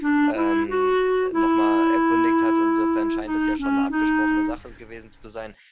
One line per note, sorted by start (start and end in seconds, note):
0.00 0.32 D4
0.34 0.66 E4
0.68 1.31 F#4
1.31 3.24 E4
3.24 3.56 D#4
3.58 3.89 C#4
3.89 4.53 D#4